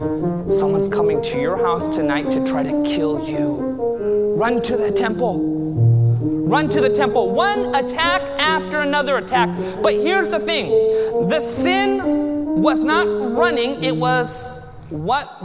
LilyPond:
\new Staff \with { instrumentName = "tuba" } { \time 4/4 \tempo 4 = 135 dis8 f8 g4 gis8 ais8 b8 ais8 | dis'8 d'8 c'4 d'4 dis'8 d'8 | c'8 ais8 gis4 ais8 gis8 g8 f8 | dis4 ais,4 dis4 gis4 |
ais4 b4 cis'4 fis4~ | fis4 f8 fis8 gis2 | a4 ais4 c'4 d'4 | dis'4 gis4 ais4 dis4 | }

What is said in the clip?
someone's coming to your house tonight to try to kill you. Run to the temple. Run to the temple. One attack after another attack. But here's the thing the sin was not running, it was what